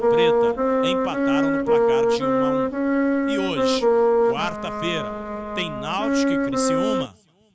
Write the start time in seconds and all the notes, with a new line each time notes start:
0.00 A#3
0.56 C4
1.11 C#4
1.65 A#3
2.18 C4
2.70 C#4
3.55 C4
3.80 A#3
4.36 G#3
5.97 C#4
6.51 C4